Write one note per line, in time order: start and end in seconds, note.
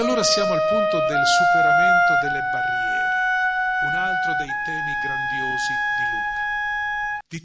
0.00 1.11 D#5
1.12 2.23 F5
2.23 4.45 F#5
4.46 7.21 G#5